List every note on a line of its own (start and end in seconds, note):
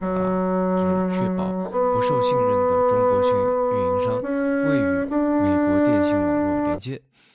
0.00 1.69 F#3
1.71 4.21 B3
4.21 5.06 C#4
5.09 6.78 D4